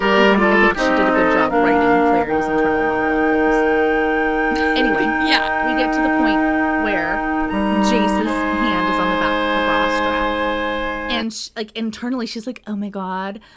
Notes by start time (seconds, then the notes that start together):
0.00 G3 G4 A#4 D5
0.36 F4 A4
0.74 C4 D#4 G4 D#5
1.13 A4
1.48 A#3 D4 A#4 F5
2.26 D#3 D#4 G5
5.23 D#4
7.48 G3 A#5
8.24 G#3 C5 G#5